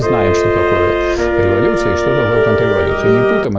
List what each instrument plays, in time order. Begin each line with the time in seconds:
0.00 tuba A3, viola F4, trumpet C5, clarinet D#5
1.16 tuba A#3, trumpet A#4, clarinet D5
2.30 tuba A3, viola G4
2.87 tuba G3, clarinet D#5